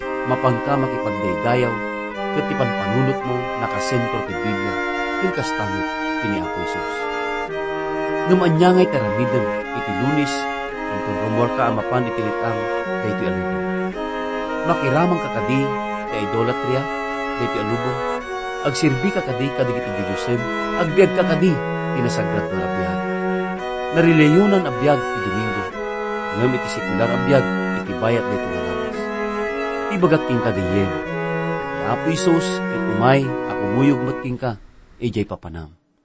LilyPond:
<<
  \new Staff \with { instrumentName = "violin" } { \time 4/4 \tempo 4 = 56 c''2 d''4 dis''4 | f''4 g''4 f''4 dis''4 | c''4 f''4 dis''4 cis''4~ | cis''4 dis''2 e''4~ |
e''4 fis''4 dis''4 e''8 dis''8 | cis''2 dis''8 e''8 fis''4 | e''2 dis''4 e''4 | dis''4 cis''2 b'4 | }
  \new Staff \with { instrumentName = "trumpet" } { \time 4/4 g'4 c''4 b'4 c''4 | ais'2 gis'4 g'4 | gis'2. ais'4~ | ais'4 gis'8 ais'8 c''4 cis''4~ |
cis''2 b'2~ | b'4 ais'4 b'4 cis''4 | b'4 ais'4 fis'4 gis'4 | fis'8 b'4. ais'4 fis'4 | }
  \new Staff \with { instrumentName = "saxophone" } { \time 4/4 dis'2 g'2 | f'4 dis'4. d'8 dis'4~ | dis'4 cis'4 dis'4 f'4 | fis'4 dis'4 gis'2~ |
gis'4 fis'2 e'8 fis'8 | gis'4 fis'2. | gis'4 cis'4 b4. cis'8 | dis'8 fis'8 gis'4 fis'8 e'8 dis'4 | }
  \new Staff \with { instrumentName = "cello" } { \time 4/4 c'4 gis4 g4 c'4 | d'4 dis'4 ais4 dis4 | gis4 cis'4 c'4 ais4 | fis4 c'4 gis4 cis'4~ |
cis'8 b8 ais4 b8 ais8 gis8 fis8 | e4 fis4 b4. ais8 | gis4 fis4 b8 a8 gis8 ais8 | b8 dis8 e8 cis8 fis4 b,4 | }
>>